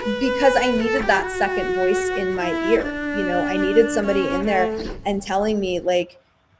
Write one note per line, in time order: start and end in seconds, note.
0.00 0.80 B4
0.80 1.00 A4
1.02 1.21 G4
1.21 2.40 F#4
2.40 2.80 E4
2.82 4.03 D4
4.03 4.44 C#4
4.44 4.85 A3